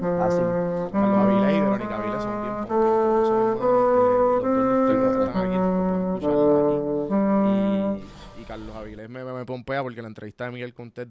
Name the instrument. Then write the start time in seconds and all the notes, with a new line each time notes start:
bassoon
0.00 F3
0.93 G3
1.78 G#3
2.68 A3
3.59 B3
4.41 C4
5.33 F#3
6.20 D3
7.08 G3